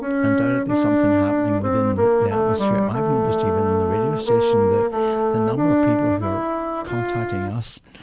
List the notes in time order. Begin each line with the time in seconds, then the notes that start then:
0.00 C#4
0.68 D4
1.62 C4
1.96 A#3
2.29 A3
2.58 G3
2.92 A3
4.25 A#3
4.91 A3
5.55 D4
6.20 E4
6.85 F4